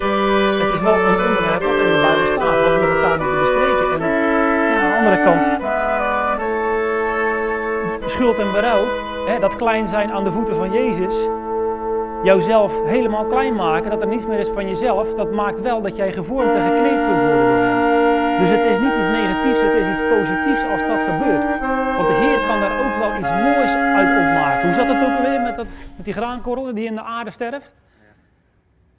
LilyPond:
<<
  \new Staff \with { instrumentName = "flute" } { \time 4/4 \tempo 4 = 75 d''2. e''4 | d''4 e''4 fis''4 e''8 d''8 | cis''2 b'2 | cis''1~ |
cis''1~ | cis''8 f''2. g''8~ | g''1 | gis''4 f''2. | }
  \new Staff \with { instrumentName = "oboe" } { \time 4/4 b'4 a'8 b'8 c''4 b'8 ais'8 | b'4 a'2 b'4 | a'2 b'2 | a'1~ |
a'1~ | a'8 ais'2.~ ais'8~ | ais'2. c''4~ | c''4 gis'2. | }
  \new Staff \with { instrumentName = "clarinet" } { \time 4/4 g'4 a'4 g'8 fis'8 g'4 | fis'4 e'4 d'8 cis'8 b4 | e'1~ | e'1~ |
e'1~ | e'8 d'2. dis'8~ | dis'1~ | dis'4 cis'2. | }
  \new Staff \with { instrumentName = "bassoon" } { \time 4/4 g4 fis4 d4 e4 | b4 cis'4 d'4 gis4 | a2 gis2 | a1~ |
a1~ | a8 ais2. dis8~ | dis2 dis'8 d'8 c'8 ais8 | gis4 cis'2. | }
>>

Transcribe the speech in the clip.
het is wel een onderwerp wat in de Bijbel staat, wat we met elkaar moeten bespreken. En ja, aan de andere kant, schuld en berouw, hè, dat klein zijn aan de voeten van Jezus, jouzelf helemaal klein maken, dat er niets meer is van jezelf, dat maakt wel dat jij gevormd en gekneed kunt worden door Hem. Dus het is niet iets negatiefs, het is iets positiefs als dat gebeurt. Want de Heer kan daar ook wel iets moois uit opmaken. Hoe zat dat ook alweer met, dat, met die graankorrel die in de aarde sterft?